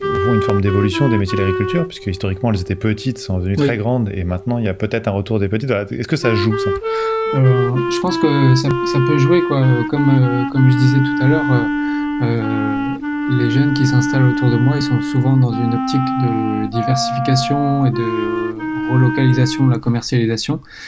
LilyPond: \new Staff \with { instrumentName = "clarinet" } { \time 4/4 \tempo 4 = 97 g'4 fis'8 e'8 fis'4 g'4~ | g'1~ | g'2 f'8 g'8 a'4 | g'8 f'8 e'4 f'4. dis'8 |
d'8 cis'8 d'2. | cis'4 d'2.~ | d'4 c'2 ais4~ | ais4 f'4 dis'2 | }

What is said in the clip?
au fond une forme d'évolution des métiers de l'agriculture, puisque historiquement elles étaient petites, sont devenues Oui. très grandes, et maintenant il y a peut-être un retour des petites. Est-ce que ça joue ça? Euh, je pense que ça, ça peut jouer, quoi. Comme, euh, comme je disais tout à l'heure, euh, les jeunes qui s'installent autour de moi, ils sont souvent dans une optique de diversification et de relocalisation de la commercialisation.